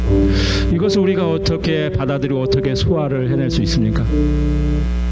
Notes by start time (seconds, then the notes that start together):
0.04 G2
0.82 G3
1.64 F#3
2.44 G3
2.86 F#3
3.25 E3
4.08 D3